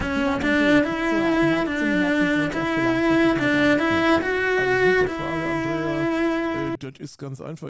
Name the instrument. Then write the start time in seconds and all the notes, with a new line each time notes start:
cello
0.00 C#4
0.41 D4
0.84 E4
1.66 D4
2.53 E4
3.38 D4
3.78 E4
4.21 F#4
5.07 E4